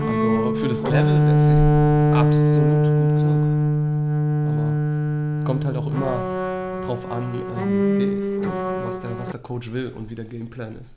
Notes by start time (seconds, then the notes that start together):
0.00 A3
0.88 D3
5.95 F#3
7.60 G3
8.46 F#3